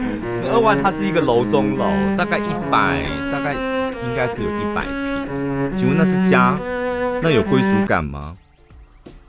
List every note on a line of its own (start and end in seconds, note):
0.01 0.21 G#2
0.21 0.43 A#2
0.43 0.62 C3
0.62 0.84 C#3
0.88 1.32 D#3
1.33 1.76 G#2
1.76 2.19 G3
2.20 2.61 G#3
2.61 3.05 C#3
3.07 3.51 C#4
3.51 3.92 C4
3.92 4.36 A#3
4.36 4.80 G#3
4.84 5.27 C#4
5.27 5.70 C#3
5.70 6.57 F#3
6.57 7.22 B3
7.24 7.45 A3
7.45 7.87 G3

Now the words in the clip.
十二万，它是一个楼中楼，大概一百、oh.，大概 应该是有一百平。请问那是家？那有归属感吗？